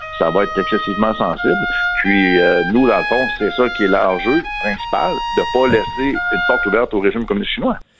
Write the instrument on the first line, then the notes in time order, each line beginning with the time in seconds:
oboe
0.00 D#5
1.37 F5
2.04 G5
2.75 G#5
3.39 F5
4.08 G5
4.43 G#5
4.77 A#5
6.14 F5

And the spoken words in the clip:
ça va être excessivement sensible. Puis euh, nous, dans le fond, c'est ça qui est l'enjeu principal, de ne pas laisser une porte ouverte au régime communiste chinois.